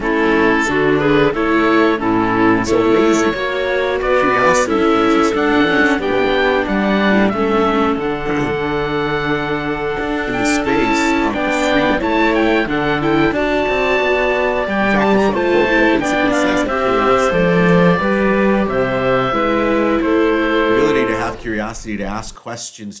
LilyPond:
<<
  \new Staff \with { instrumentName = "oboe" } { \time 4/4 \tempo 4 = 90 a'4. b'8 cis''4 a'4 | cis''2 d''4 e''4 | fis''4 g''4 fis''4 e''4 | fis''2.~ fis''8 g''8 |
a''4 g''4 a''8 g''8 fis''8 g''8 | a''2 g''8 a''16 ais''16 a''4 | g''8 f''8 e''4 d''2 | e''2 c''2 | }
  \new Staff \with { instrumentName = "clarinet" } { \time 4/4 e'4 fis'8 gis'8 a'4 e'4 | a'4 cis''4 b'4 a'4~ | a'4 g'4 d''4 a'4~ | a'1~ |
a'4 d''4 cis''4 a'4 | d''2. c''4 | d''4 c''2 b'4 | c''4 b'4 a'2 | }
  \new Staff \with { instrumentName = "viola" } { \time 4/4 cis'4 d'4 e'4 cis'4 | e'4 fis'2 e'4 | d'8 cis'8 d'2 cis'4 | d'1 |
e'4 d'4 e'4 d'8 e'8 | fis'2 g'4 f'8 e'8 | d'4 g'4 a'4 g'4~ | g'4 e'2. | }
  \new Staff \with { instrumentName = "cello" } { \time 4/4 a4 d4 a4 a,4 | a4 ais4 b4 cis'4 | d'4 b4 g4 a4 | d2. d'4 |
cis'4 b4 a4 d4 | d'8 c'8 b4 g4 a4 | b4 c'4 f4 g4 | c4 gis4 a2 | }
>>